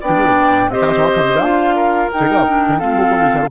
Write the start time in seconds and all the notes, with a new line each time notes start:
0.00 B3 D4 D5 G5
0.67 C4 G4 C5 D#5
1.37 D4 F4 F5
1.75 A#4
2.12 D#4 G5
2.47 D4
2.78 C4 F4 A4 F5